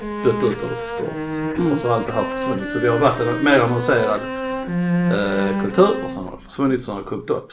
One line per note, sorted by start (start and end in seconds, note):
0.00 0.52 G#3
0.54 1.04 A#3
1.04 1.56 D#3
1.57 2.09 A#3
2.09 2.58 C4
2.58 3.10 D4
3.14 3.63 D#4
3.63 4.15 B3
4.17 4.66 C4
4.66 5.18 F3
5.18 5.70 G3
5.70 6.22 C4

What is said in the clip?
dött ut eller förstörts. Och så har allt det här försvunnit. Så vi har varit en mer avancerad eh, kultur och sen har det försvunnit, sen har det kommit upp.